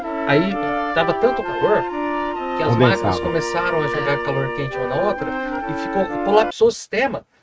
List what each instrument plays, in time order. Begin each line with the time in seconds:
0.00 bassoon C#4, clarinet E4, oboe A4, flute E5
0.49 bassoon D4, clarinet A4, oboe D5, flute F5
0.94 bassoon E4, clarinet G4, flute G5
1.21 oboe C5
1.41 clarinet F4, bassoon F4, flute A5
1.89 bassoon D4, oboe D5, flute A#5
2.34 bassoon C4, oboe D#5, flute A5
2.81 bassoon A#3, oboe D5, flute A#5
4.68 bassoon B3, clarinet G4, flute G5
4.94 clarinet F4
5.15 bassoon C4, clarinet D#4, oboe C5
5.40 clarinet D4
5.51 oboe A#4
5.61 bassoon C#4, clarinet E4, oboe A4
6.07 bassoon D4, clarinet F4, flute F5
6.30 oboe B4